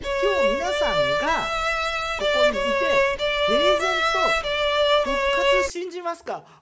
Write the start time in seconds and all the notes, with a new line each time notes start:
0.03 C#5
0.64 D5
1.27 E5
2.20 D5
2.53 C#5
3.18 D5
3.79 E5
4.43 D5
5.04 C#5